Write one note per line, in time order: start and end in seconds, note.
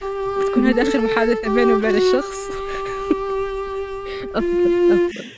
0.01 0.72 G4
0.72 1.44 A4
1.44 1.81 G4
1.83 2.18 F#4
2.18 4.38 G4
4.38 5.12 F4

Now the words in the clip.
بتكون هذا آخر محادثة بيني وبين الشخص. أفضل أفضل.